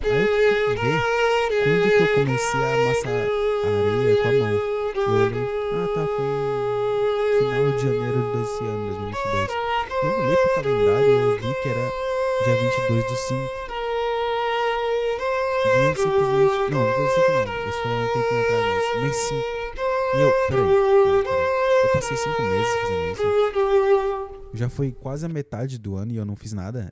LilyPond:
\new Staff \with { instrumentName = "violin" } { \time 4/4 \tempo 4 = 79 gis'4 ais'4 gis'4 ais'4 | gis'2~ gis'8 g'8 gis'4~ | gis'1 | cis''8 ais'8 c''4 gis'4 c''4~ |
c''2 ais'2 | c''4 g'4 c''4 ais'4~ | ais'2 c''4 g'4 | c''4 ais'4. gis'8 g'4 | }